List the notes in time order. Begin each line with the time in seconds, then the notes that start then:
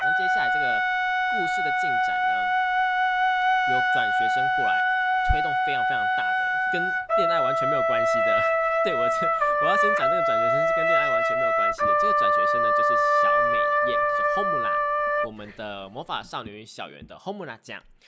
0.00 F#5
7.09 E5
9.40 D5
10.00 E5
11.78 D5